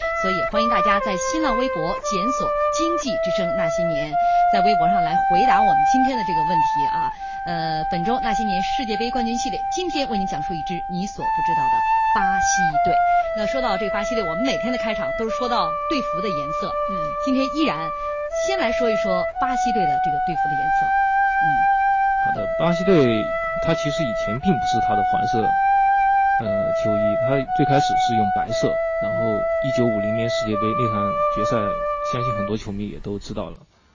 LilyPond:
\new Staff \with { instrumentName = "flute" } { \time 4/4 \tempo 4 = 59 e''8 d''8 c''4 d''4 e''4 | f''4 g''4 a''4 g''4~ | g''2. a''4 | g''8 f''8 e''2 d''4~ |
d''2 e''4 fis''4 | g''2 e''2 | fis''4 g''4 e''4 fis''4 | e''2 d''2 | }